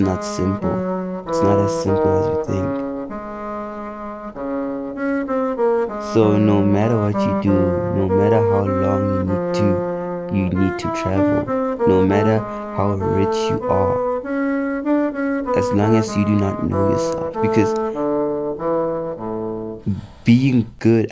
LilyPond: \new Staff \with { instrumentName = "bassoon" } { \time 4/4 \tempo 4 = 97 gis4 fis4 e4 dis4 | cis4 gis2 cis4 | cis'8 c'8 ais8 gis8 fis4 gis8 g8 | f4 ais4 c'4 f4~ |
f4 f'8 e'8 d'8 c'8 ais8 a8 | gis4 a4 b4 cis'4 | d'8 cis'8 b8 a8 gis4 e4 | a4 d4 e4 a,4 | }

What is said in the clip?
not simple. It's not as simple as we think. So no matter what you do, no matter how long you need to you need to travel, no matter how rich you are, as long as you do not know yourself because being good